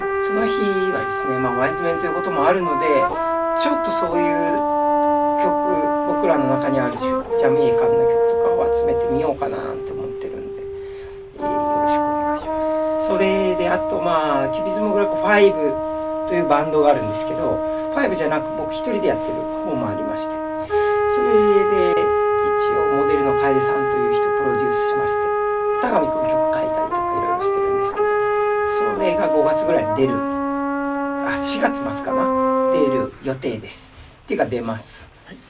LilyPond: \new Staff \with { instrumentName = "trombone" } { \time 4/4 \tempo 4 = 58 g'2~ g'8 f'8 e'4 | d'2~ d'8. c'16 ais4~ | ais4 g'2 d'4 | dis'1~ |
dis'1 | gis'1~ | gis'4 dis'4 f'8 g'8 gis'4 | dis'4 cis'2 c'4 | }